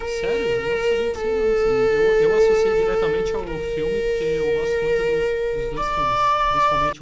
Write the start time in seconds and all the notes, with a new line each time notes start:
0.00 A#4
1.15 A4
3.46 A#4
5.76 D5